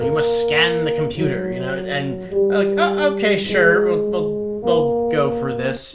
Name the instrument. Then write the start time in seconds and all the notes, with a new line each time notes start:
tuba
0.00 A#3
1.17 F#3
2.30 G3
3.48 G#3
4.62 A#3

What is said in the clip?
You must scan the computer you know and like oh, okay sure. We'll, we'll we'll go for this.